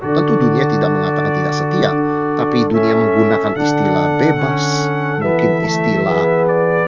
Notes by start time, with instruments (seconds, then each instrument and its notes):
0.00 tuba D3, trombone F#4, horn A4, trumpet D5
1.89 tuba D4
2.70 tuba A3, trombone C#4, trumpet E5
3.55 tuba D3, trombone D4, trumpet F#5
4.37 trombone C#4
5.20 tuba E3, trombone B3, trumpet E5
5.65 trombone A3
6.04 trombone B3, horn G#4
6.47 trumpet D5